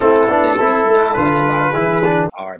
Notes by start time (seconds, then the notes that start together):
0.00 A3 C4 E4 A4
0.28 B3 D4
0.56 C4 E4 A4
0.86 A3
1.13 D3 F4 B4
1.70 E3 E4 G#4
2.04 D4